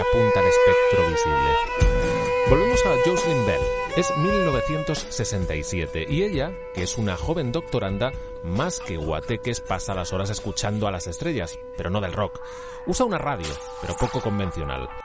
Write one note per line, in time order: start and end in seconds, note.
0.00 1.11 B4
1.11 1.66 A#4
1.67 3.89 B4
3.89 5.01 C#5
5.01 15.01 B4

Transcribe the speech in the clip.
apunta al espectro visible? Volvemos a Jocelyn Bell. Es 1967 y ella, que es una joven doctoranda, más que guateques pasa las horas escuchando a las estrellas, pero no del rock. Usa una radio, pero poco convencional.